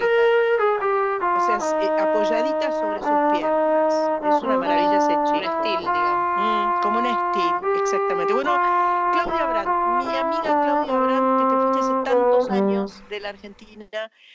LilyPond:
\new Staff \with { instrumentName = "trombone" } { \time 4/4 \tempo 4 = 149 ais'4. gis'8 g'4 f'4 | dis'2.~ dis'8 d'8~ | d'8 dis'2 d'8 c'8 d'8~ | d'4. e'4 f'4.~ |
f'2. g'4~ | g'4 f'2 e'4 | f'4 e'4 d'4 c'4~ | c'2 b4 g4 | }